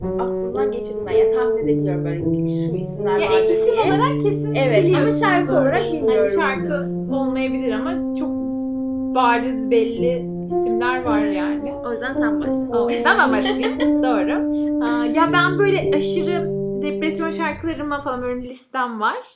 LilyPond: \new Staff \with { instrumentName = "tuba" } { \time 4/4 \tempo 4 = 110 fis4 gis4 a4 d4 | e4 fis8 gis8 a4 d4~ | d4 d'4 c'8 ais8 a8 g8 | f4 c'2.~ |
c'2~ c'16 f4 f'8.~ | f'16 d'4 cis'4 d'8 c'8 ais8.~ | ais16 c'4 d'2~ d'8. | d4 g2. | }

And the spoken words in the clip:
aklımdan geçirdim ben. Ya tahmin edebiliyorum böyle şu isimler ya, vardır isim diye. olarak kesin evet, biliyorsunuz. Ama şarkı olarak hani bilmiyorum. Hani şarkı muhtemelen. olmayabilir ama çok bariz belli isimler var yani. O yüzden sen başla. O yüzden ben başlayayım. Doğru. ya ben böyle aşırı depresyon şarkılarıma falan böyle listem var.